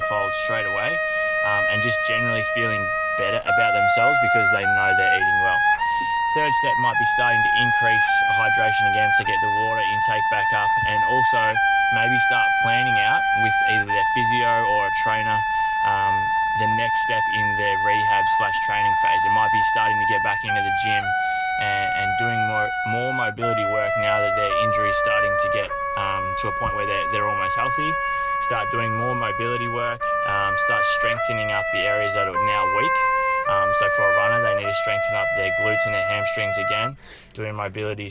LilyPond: \new Staff \with { instrumentName = "trumpet" } { \time 4/4 \tempo 4 = 52 dis''2. f''4 | fis''8 gis''8 ais''4 gis''4 g''4 | a''2 g''2 | a''1~ |
a''4.~ a''16 g''8 fis''4.~ fis''16~ | fis''16 e''4 d''4 cis''4.~ cis''16~ | cis''2 d''4 e''4 | c''4 d''4 e''2 | }